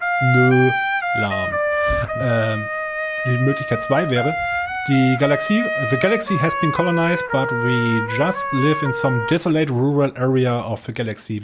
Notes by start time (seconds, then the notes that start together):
0.00 F5
0.51 G5
1.01 F5
1.29 D#5
1.51 D5
2.07 D#5
4.14 F5
4.66 F#5
4.93 F5
5.21 D#5
6.26 C#5
6.75 B4
7.29 A#4
8.08 B4
8.34 C#5
8.85 A#4